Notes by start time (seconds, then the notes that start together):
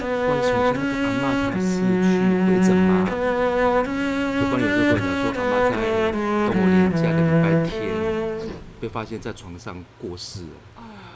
0.00 B3
0.75 C#4
1.52 F#3
3.08 B3
3.85 C#4
4.59 D4
4.98 C#4
5.34 B3
5.75 A3
6.13 G#3
6.53 F#3
6.91 E3
7.70 A3